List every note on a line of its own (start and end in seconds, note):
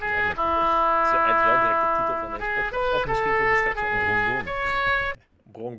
0.00 0.34 G#4
0.36 2.39 E4
2.39 2.72 G#4
2.72 3.06 B4
3.07 3.75 A4
3.75 4.43 G#4
4.46 5.14 C#5